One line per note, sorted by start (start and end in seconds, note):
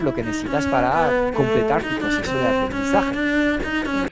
0.00 0.22 E4
0.23 0.45 D#4
0.47 0.92 C#4
0.92 1.33 B3
1.33 1.78 A3
1.82 2.01 D#4
2.01 2.23 D4
2.26 2.71 C4
2.71 3.14 C#4
3.14 3.59 D4
3.63 3.85 D#4
3.85 4.08 C#4